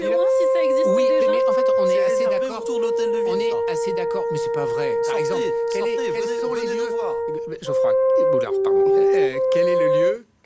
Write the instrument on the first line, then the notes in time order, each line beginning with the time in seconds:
horn
0.00 C5
2.56 A#4
7.65 C5
8.47 G4
9.31 C5